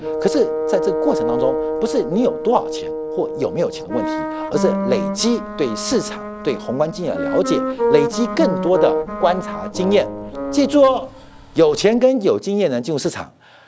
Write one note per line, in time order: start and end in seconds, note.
0.00 3.87 D#3
3.88 4.52 D#4
4.52 5.17 G3
5.17 7.10 G#3
7.12 7.42 C#4
7.42 7.74 C4
7.77 8.09 A#3
8.10 8.38 G#3
8.38 8.70 F#3
8.72 9.04 D#3
9.06 9.70 G#3
9.74 10.31 G#2
10.31 10.96 C#3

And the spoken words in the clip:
可是，在这个过程当中，不是你有多少钱或有没有钱的问题，而是累积对市场、对宏观经济的了解，累积更多的观察经验。记住哦。有钱跟有经验的人进入市场，